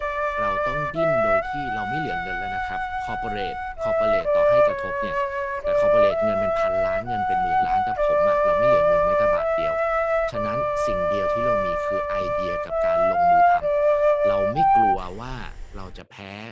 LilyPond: \new Staff \with { instrumentName = "flute" } { \time 4/4 \tempo 4 = 128 d''2 e''4 fis''4~ | fis''1 | e''4 d''4 cis''2 | d''4 e''2 fis''4~ |
fis''4 d''2. | e''2 d''2~ | d''2. e''4 | f''4 d''2 g''4 | }